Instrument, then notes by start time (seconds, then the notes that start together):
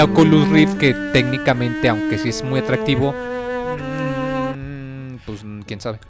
cello
0.01 G3
0.75 D4
1.55 D#4
2.28 A3
3.02 B3
3.79 C4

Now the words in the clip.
Oculus Rift, que técnicamente, aunque sí es muy atractivo, pues quién sabe.